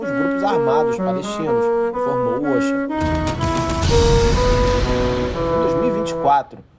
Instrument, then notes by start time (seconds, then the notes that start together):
bassoon
0.01 C#4
0.49 A#3
0.97 F#3
1.22 G#3
1.45 A#3
1.92 B3
2.41 C#4
2.88 D#4
3.38 E4
3.88 A#3
4.33 B3
4.82 B2
5.32 E3